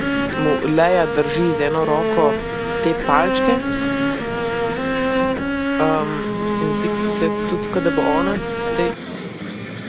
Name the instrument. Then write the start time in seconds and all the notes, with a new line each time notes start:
cello
0.00 C#4
0.32 C4
0.63 A#3
1.81 A3
2.39 A#3
3.03 C4
3.60 C#4
4.17 A#3
4.76 C4
5.38 C#4
5.98 G#3
7.74 C#4
8.36 A#3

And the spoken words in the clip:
mu leja drži z eno roko te palčke. Um, in zdi se tudi, da bo ona zdaj.